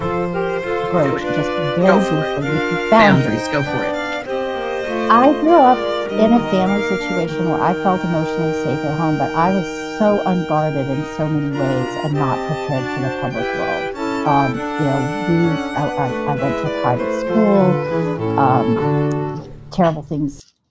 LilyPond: <<
  \new Staff \with { instrumentName = "violin" } { \time 4/4 \tempo 4 = 99 c''2 d''4 dis''4 | f''4 g''4. f''8 dis''4~ | dis''4 d''4 dis''4 f''4 | g''1~ |
g''2. ais''4 | a''2 g''4 a''8 g''8 | fis''2. e''8 d''8 | c''4 b'4 a'2 | }
  \new Staff \with { instrumentName = "clarinet" } { \time 4/4 a'8 ais'8 a'4 b'4 c''4 | ais'4. c''8 d''4 c''4~ | c''4 ais'2.~ | ais'1~ |
ais'1 | dis''4 d''8 c''8 b'4 a'4~ | a'2 b'2~ | b'8 a'4 gis'8 e'4 fis'4 | }
  \new Staff \with { instrumentName = "saxophone" } { \time 4/4 f'8 g'8 f'2 g'4 | f'4 dis'4 d'4 g'4 | f'2 dis'4. d'8 | dis'1~ |
dis'2. f'4 | g'4 fis'4 g'4 e'4 | d'2. e'4~ | e'8 f'4 e'16 d'16 cis'4 d'4 | }
  \new Staff \with { instrumentName = "double bass" } { \time 4/4 f4 f'8 dis'8 d'4 c'4 | d'4 dis'4 b4 c'8 ais8 | a4 ais8 gis8 g8 dis8 ais4 | dis1~ |
dis2 dis'4 d'4 | c'4 d'4 e'4 cis'4 | d'4. cis'8 b8 a8 gis4 | a8 f8 d8 e8 a,4 d4 | }
>>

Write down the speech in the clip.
broach just very briefly, which is boundaries. boundaries. Go for it. I grew up in a family situation where I felt emotionally safe at home, but I was so unguarded in so many ways and not prepared for the public world. Um, you know, we I, I, I went to private school. Um, terrible things